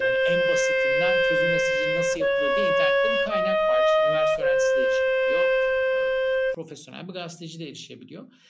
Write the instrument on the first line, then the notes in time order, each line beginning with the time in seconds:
clarinet
0.00 C5
2.19 C#5
3.28 D#5
4.39 C5